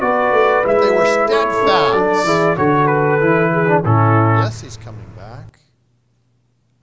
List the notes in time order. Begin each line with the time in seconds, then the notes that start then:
0.00 B3 F#4 B4 D5
0.31 A3
0.64 G#3 E4 E5
1.26 A3 A4 C#5
1.62 C#4
1.92 F#3 D4 D5
2.23 E3 E4 G#4
2.56 D3 F#4 A4 C#5
2.86 B4
3.20 E3 E4
3.52 G#4
3.67 D4
3.83 A2 C#4 E4 A4